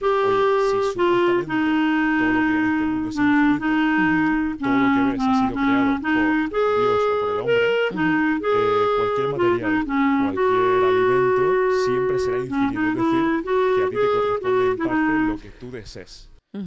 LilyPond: \new Staff \with { instrumentName = "clarinet" } { \time 4/4 \tempo 4 = 125 g'2 f'4 dis'4~ | dis'2~ dis'8 d'4 dis'8~ | dis'4. cis'4~ cis'16 c'8. cis'8~ | cis'8 dis'4 gis'2 ais'8~ |
ais'8 dis'4 gis'2 f'8 | dis'8 cis'4 fis'2~ fis'8~ | fis'2 cis'8 dis'8 e'4 | fis'4 gis'4 fis'8. e'16 dis'4 | }